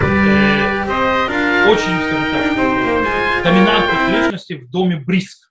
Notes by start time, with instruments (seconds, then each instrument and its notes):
0.00 double bass G3, cello G4, trumpet B4, oboe D5
0.86 double bass C4, trumpet C5, oboe D#5
1.27 double bass D4, cello F4, trumpet A#4, oboe F5
1.71 double bass D#4, cello D#4, oboe G5
2.40 double bass D4
2.56 double bass C4, trumpet C5
2.83 double bass A#3
3.02 double bass G#3, cello F4, oboe G#5
3.42 double bass A#3, trumpet C#5, oboe G5
3.87 double bass C4, cello E4, trumpet C5
4.12 trumpet A#4